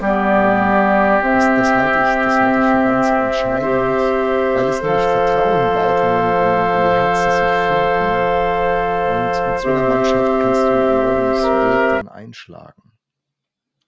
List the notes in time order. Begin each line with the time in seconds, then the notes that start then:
0.00 G3 B3 G4 D5
1.21 C4 E5
3.61 G4 C5
4.80 F3 A4 F5
9.62 C4 G4 E5
11.42 A#4